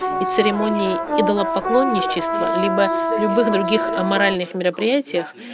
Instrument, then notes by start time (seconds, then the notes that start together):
trombone
0.00 F#4
0.55 E4
1.08 D4
1.35 E4
1.64 F#4
2.17 E4